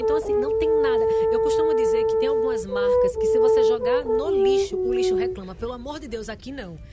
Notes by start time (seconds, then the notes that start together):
0.00 A4
0.25 G#4
0.44 A4
2.68 B4
3.13 A4
3.80 B4
4.05 A4
4.23 G4
4.71 F#4